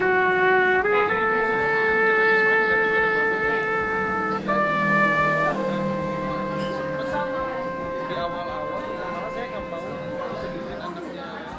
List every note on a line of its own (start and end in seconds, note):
0.00 0.83 F#4
0.83 1.08 G#4
1.08 4.42 A4
4.47 5.54 D5
5.54 10.82 C5